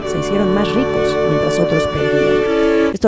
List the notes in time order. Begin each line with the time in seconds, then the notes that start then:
0.00 D3 A3 F#4 D5
1.95 D4 F#4 A4
2.45 C#4 E4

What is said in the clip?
se hicieron más ricos, mientras otros perdían. Esto